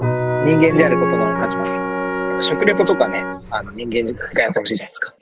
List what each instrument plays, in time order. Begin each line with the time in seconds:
0.00 tuba B2, trombone D#4, horn F#4, trumpet B4
0.67 tuba F3, trombone C#4, horn G#4, trumpet C#5
1.35 tuba F#3, horn F#4, trumpet A#4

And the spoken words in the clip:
人間であることの価値観。やっぱ食レポとかね、あの人間がやってほしいじゃないですか。